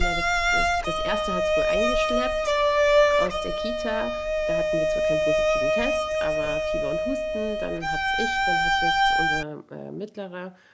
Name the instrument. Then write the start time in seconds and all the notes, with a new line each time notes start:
violin
0.00 F5
0.84 D#5
2.45 D5
3.30 D#5
7.80 G5